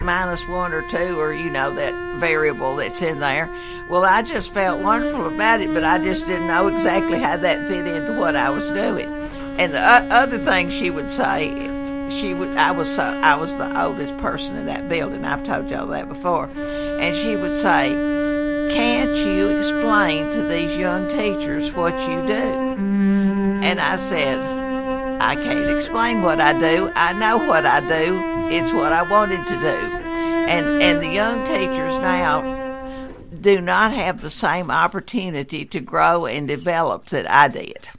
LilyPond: \new Staff \with { instrumentName = "cello" } { \time 4/4 \tempo 4 = 58 f'1~ | f'8 d'8 dis'4 e'4 d'4~ | d'4 cis'2.~ | cis'1 |
d'1~ | d'4 c'4 g4 c'4~ | c'8 d'8 e'4 f'4 e'4 | f'4 e'8 d'8 c'2 | }